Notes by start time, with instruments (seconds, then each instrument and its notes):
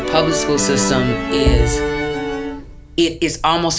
0.00 cello B3, viola D4, violin F#4 D5
0.29 cello A3
0.53 cello G3, violin B4 E5
1.05 cello A3, viola C#4, violin A4
1.55 cello D3, viola D4, violin F#5
2.11 viola C#4